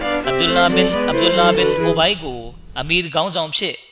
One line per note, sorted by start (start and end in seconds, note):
0.00 0.24 B3
0.00 0.26 D4
0.00 0.22 D5
0.00 0.22 F5
0.24 0.44 C4
0.24 0.92 C4
0.24 0.46 G4
0.24 0.67 E5
0.44 0.66 A3
0.44 0.69 C5
0.68 0.90 F#3
0.68 0.91 A4
0.68 1.11 D5
0.91 1.12 G#3
0.91 1.12 B3
0.91 1.34 B4
1.11 1.32 A3
1.11 1.34 E4
1.11 1.55 C5
1.32 1.54 F#3
1.32 1.44 D#4
1.32 1.78 A4
1.44 1.53 E4
1.53 1.77 D3
1.53 1.75 F#4
1.53 2.00 B4
1.76 1.99 E3
1.76 1.98 E4
1.76 2.00 G#4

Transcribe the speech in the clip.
အဗ်ဒူလာဘင်အဗ်ဒူလာဘင်အိုဘိုင်ကိုအမီရ်ခေါင်းဆောင်ဖြစ်